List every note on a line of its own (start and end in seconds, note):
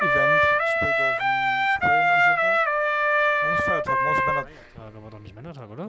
0.00 0.59 D5
0.59 1.19 E5
1.19 1.78 G5
1.81 2.37 F5
2.37 2.65 E5
2.65 3.84 D5
3.87 4.46 C5